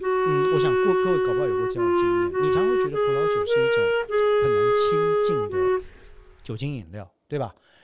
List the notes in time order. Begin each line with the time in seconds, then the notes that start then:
0.00 F#4
1.74 F4
2.30 F#4
2.91 G#4
3.46 A#4
4.08 G#4
5.49 F#4